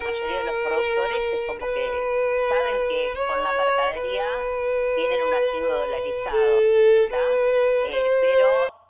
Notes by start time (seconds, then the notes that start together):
0.00 A#4
1.60 B4
3.15 C#5
3.95 B4
6.31 A4
7.10 B4
7.92 C5